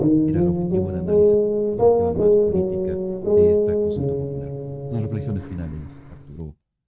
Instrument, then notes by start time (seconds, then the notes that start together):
tuba
0.00 D#3
0.34 F3
0.70 F#3
1.06 G#3
1.78 A#3
2.18 G#3
2.51 F#3
3.25 G#3
3.96 C#3